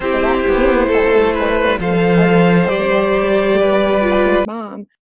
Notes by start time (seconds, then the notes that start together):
0.00 C4 E4 G4 C5
0.47 B3
0.88 A3 A4
1.34 B4
1.79 F3 A4 C5 F5
2.68 G3 G4 D5
3.60 B4
4.01 F4